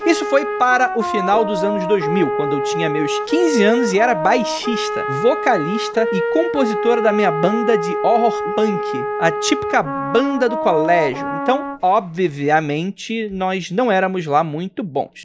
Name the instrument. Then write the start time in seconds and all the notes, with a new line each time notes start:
trombone
0.00 G#4
0.69 F#4
1.00 F4
1.35 D#4
2.00 G#4
3.28 A#4
3.96 D#4
4.63 G#4
5.94 A#4
6.55 G#4
9.82 C#4
10.46 D#4
11.14 C#4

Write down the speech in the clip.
Isso foi para o final dos anos 2000, quando eu tinha meus 15 anos e era baixista, vocalista e compositora da minha banda de horror punk, a típica banda do colégio. Então, obviamente, nós não éramos lá muito bons.